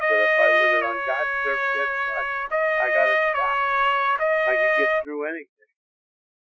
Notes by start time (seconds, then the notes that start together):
0.00 D#5
0.81 C#5
2.50 D#5
3.34 C#5
4.19 D#5